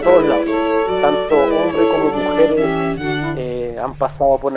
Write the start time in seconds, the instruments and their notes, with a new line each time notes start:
0.00 tuba G#3, viola E4, saxophone B4, violin E5
0.22 violin D5
0.46 tuba A3, saxophone A4, violin C#5
0.84 tuba F#3, viola F#4, violin D5
1.29 tuba G#3, viola E4, saxophone B4, violin E5
1.50 violin D5
1.70 tuba A3, saxophone A4, violin C#5
1.95 tuba G3
2.12 tuba F#3, viola D4, violin D5
2.55 tuba E3, viola C#4, saxophone G4, violin E5
2.96 tuba D3, viola D4, saxophone F#4, violin F#5
3.18 saxophone E4